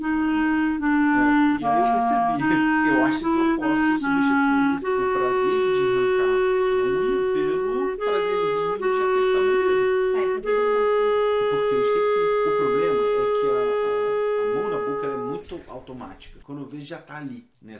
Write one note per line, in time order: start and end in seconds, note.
0.00 0.79 D#4
0.79 1.59 D4
1.60 2.37 A#3
2.37 3.17 D#4
3.20 3.58 E4
3.58 3.98 D#4
3.99 4.79 C#4
4.81 7.97 F#4
7.97 8.77 G#4
8.79 10.39 F#4
10.43 15.43 G#4